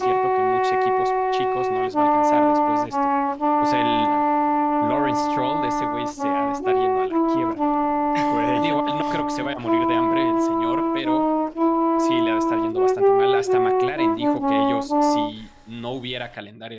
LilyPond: \new Staff \with { instrumentName = "saxophone" } { \time 4/4 \tempo 4 = 125 fis'1 | d'2 cis'4 d'4~ | d'1~ | d'8. cis'4 fis'4 e'4 d'16~ |
d'1 | e'2. dis'4 | e'2~ e'8 fis'8 g'4 | fis'4 e'8 d'8 cis'4 d'4 | }